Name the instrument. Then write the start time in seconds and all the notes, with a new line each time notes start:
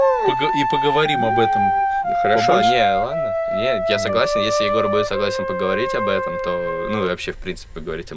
flute
0.00 A5
1.03 G5
2.03 F5
3.07 E5
4.07 D5
5.11 C5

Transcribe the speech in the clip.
и поговорим об этом. Хорошо, Побольше? не, ладно. Не, я Вот. согласен. Если Егор будет согласен поговорить об этом, то, ну, и вообще, в принципе, поговорить о